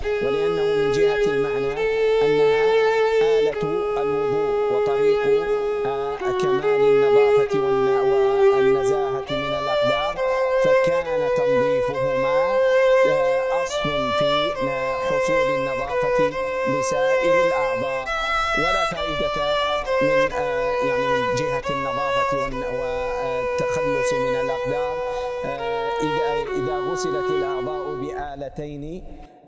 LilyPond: \new Staff \with { instrumentName = "violin" } { \time 4/4 \tempo 4 = 68 gis'2 a'2 | gis'2. fis'8 gis'8~ | gis'8 g'2 d''4 c''8~ | c''8 b'4 c''2 d''8~ |
d''8 c''4. b'8 c''4.~ | c''8 e''4 d''4 c''8 b'4~ | b'8 cis''4 b'2~ b'8~ | b'4 ais'4 fis'2 | }